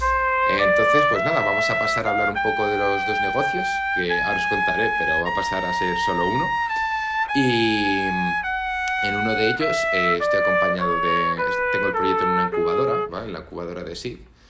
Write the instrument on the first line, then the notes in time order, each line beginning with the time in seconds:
trumpet
0.00 C5
0.58 D5
1.14 E5
2.04 F5
2.34 G5
4.08 G#5
5.24 A#5
6.69 A5
7.28 G#5
8.43 F#5
9.60 E5
10.19 D5
10.78 C#5
11.37 B4
11.93 A4
12.52 G#4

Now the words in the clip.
Entonces, pues nada, vamos a pasar a hablar un poco de los dos negocios, que ahora os contaré, pero va a pasar a ser solo uno. Y en uno de ellos eh, estoy acompañado de... Tengo el proyecto en una incubadora, ¿vale? En la incubadora de SIG.